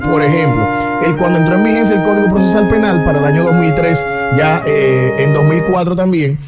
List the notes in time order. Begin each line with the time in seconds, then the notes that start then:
0.00 D4 F4 A#4 F5
1.15 D#4 G5
2.31 C4 G#4 G#5
3.46 C#4 F5
4.61 G3 A#4 D#5